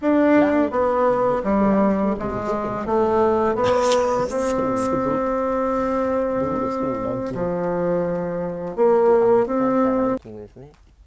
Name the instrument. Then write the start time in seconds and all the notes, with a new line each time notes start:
bassoon
0.01 D4
0.70 B3
1.43 G3
2.19 G#3
2.86 A3
3.55 B3
4.30 C4
7.34 F3
8.75 A#3
9.46 C4